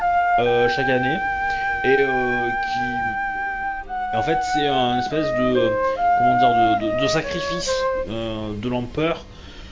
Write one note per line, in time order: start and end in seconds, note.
0.00 0.43 F5
0.44 3.85 G5
3.86 5.10 F#5
5.10 5.53 D#5
5.54 5.96 C5
5.96 6.79 F5
6.79 7.21 D#5
7.22 7.64 C#5
7.65 8.08 C5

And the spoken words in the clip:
euh, chaque année et euh, qui en fait c'est un espèce de comment dire de, de- sacrifice euh, de l'empereur